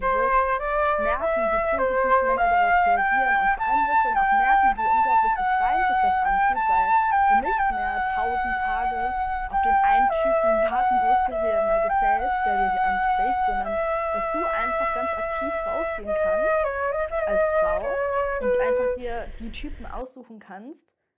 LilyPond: \new Staff \with { instrumentName = "flute" } { \time 4/4 \tempo 4 = 101 c''4 d''4 e''4 c''4 | f''4 g''4 a''4 g''4 | a''4 fis''4. g''8 a''4 | g''8 a''16 g''16 fis''2. |
g''4 e''4 fis''4 e''4 | g''8 fis''2~ fis''8 e''4~ | e''2. dis''4 | cis''8 dis''16 e''16 dis''4 cis''4 b'4 | }